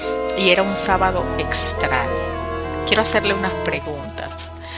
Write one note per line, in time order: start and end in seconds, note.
0.00 0.59 A3
0.00 0.58 C4
0.00 0.60 C5
0.00 1.17 F5
0.59 1.18 A#3
0.59 1.15 C#4
0.59 1.18 A#4
1.15 1.46 C4
1.15 1.73 F#4
1.15 1.47 A4
1.15 1.78 D#5
1.46 1.74 A#3
1.46 1.75 A#4
1.74 2.03 A3
1.74 2.61 F4
1.74 2.33 C5
1.74 2.05 F5
2.05 2.62 A#3
2.05 2.33 D#5
2.33 3.22 A#4
2.33 2.62 C#5
2.61 3.20 D#3
2.61 3.19 F#4
2.61 3.79 C5
3.21 3.79 F3
3.21 3.48 F4
3.21 3.79 A4
3.48 3.77 D#4